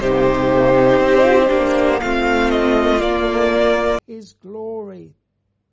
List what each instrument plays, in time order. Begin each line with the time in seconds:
0.00 cello C3, viola D#4, violin G4 C5
0.99 cello C4
1.48 cello A#3, viola D4
2.00 cello A3, viola C4, violin F4 F5
2.50 violin D#5
3.00 viola A#3, cello A#3, violin D5